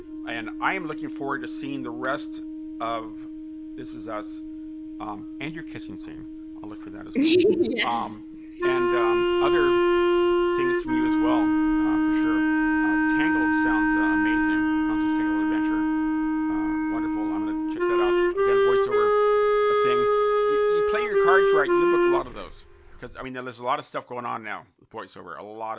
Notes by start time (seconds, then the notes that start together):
0.00 D#4
8.59 F4
10.84 D#4
17.77 F4
18.34 G4
18.88 G#4
21.11 G4
21.65 F4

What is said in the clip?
and I am looking forward to seeing the rest of This Is Us, um, and your kissing scene. I'll look for that as well. yeah. um, and um, other things from you as well, uh, for sure. Uh, Tangled sounds uh, amazing. Rapunzel's Tangled Adventure, uh, wonderful. I'm gonna check that out again. Voiceover, a thing. You, you play your cards right, you book a lot of those because I mean there's a lot of stuff going on now with voiceover, a lot